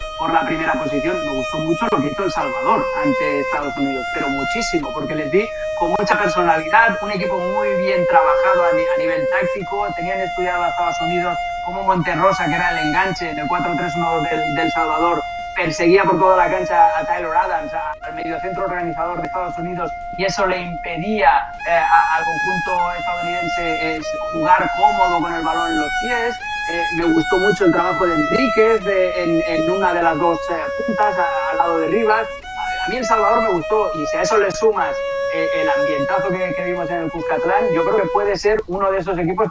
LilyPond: \new Staff \with { instrumentName = "violin" } { \time 4/4 \tempo 4 = 50 dis''2 c''4 f''4 | dis''2 c''2 | f''2 fis''4 f''4~ | f''4 dis''2 f''4~ |
f''2 gis''4 f''4 | dis''8 f''8 fis''4 gis''8 fis''8 e''4 | dis''4 cis''2 fis''8 e''8 | dis''4 cis''2 b'4 | }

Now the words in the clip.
por la primera posición, me gustó mucho lo que hizo El Salvador ante Estados Unidos, pero muchísimo, porque les vi con mucha personalidad, un equipo muy bien trabajado a, a nivel táctico, tenían estudiado a Estados Unidos como Monterrosa, que era el enganche en el 4-3-1 del, del Salvador, perseguía por toda la cancha a Tyler Adams, al mediocentro organizador de Estados Unidos, y eso le impedía eh, al conjunto estadounidense es jugar cómodo con el balón en los pies. Eh, me gustó mucho el trabajo de Enríquez en, en, una de las dos eh, puntas, al lado de Rivas. A, mí El Salvador me gustó, y si a eso le sumas eh, el ambientazo que, que, vimos en el Cuscatlán, yo creo que puede ser uno de esos equipos